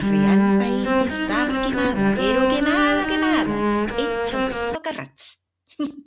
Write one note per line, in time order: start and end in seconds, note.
0.01 0.85 G3
0.85 1.06 C4
1.09 1.31 D#4
1.31 1.50 D4
1.50 1.71 C4
1.73 1.95 B3
1.95 2.16 G3
2.16 2.59 C4
2.59 3.02 D4
3.03 3.45 D#4
3.45 3.88 G#3
3.89 4.32 A#3
4.32 4.51 C4
4.51 4.73 A#3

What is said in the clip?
real paella estaba quemada, pero quemada, quemada, hecha un socarrats.